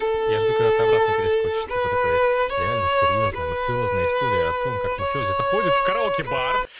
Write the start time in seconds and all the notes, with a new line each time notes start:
0.00 A4
1.69 B4
2.49 C#5
3.34 B4
4.98 C#5
6.25 B4